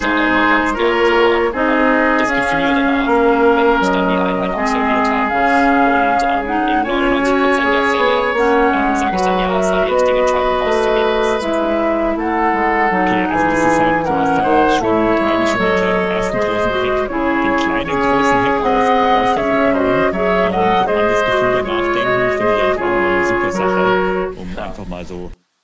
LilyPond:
<<
  \new Staff \with { instrumentName = "flute" } { \time 4/4 \tempo 4 = 79 c''4 cis''4 dis''4 f''4~ | f''4 dis''2 f''4~ | f''8 fis''8 gis''2 fis''4~ | fis''8 e''8 dis''2 e''4 |
fis''4. gis''4 fis''4 e''8~ | e''8 dis''2 cis''4 gis''8~ | gis''8 fis''4 e''8 dis''8 e''8 fis''8 dis''8~ | dis''8 cis''8 dis''4 cis''2 | }
  \new Staff \with { instrumentName = "oboe" } { \time 4/4 gis'4 ais'4 gis'2 | ais'2 gis'2~ | gis'4 cis''2. | b'8 ais'8 b'2. |
a'4. gis'4 ais'8 c''8 cis''8~ | cis''4. c''4 gis'4 cis''8~ | cis''8 dis''4 cis''8 c''8 cis''8 dis''8 c''8~ | c''8 cis''4 c''8 gis'4 ais'4 | }
  \new Staff \with { instrumentName = "clarinet" } { \time 4/4 dis'4 f'4 dis'4 cis'4~ | cis'2 c'4 cis'4~ | cis'8 dis'8 f'8 fis'8 gis'4 cis'4 | fis'2. e'4~ |
e'4 dis'4. cis'8 dis'8 e'8~ | e'8 a'4 gis'8 fis'8 e'4 gis'8~ | gis'2 fis'8 gis'8 a'8 gis'8 | fis'8 f'8 fis'8 gis'16 fis'16 f'4 fis'4 | }
  \new Staff \with { instrumentName = "bassoon" } { \time 4/4 gis4 ais4 c'4 cis'4 | ais4 fis4 gis4 cis4~ | cis4 cis'4. b8 ais8 gis8 | fis4 b4 a4 gis4 |
a8 gis8 fis8 e4. dis8 a8 | gis8 fis4 gis4 cis4 cis'8~ | cis'8 c'4 cis'4 fis4 gis8~ | gis2 cis4 fis4 | }
>>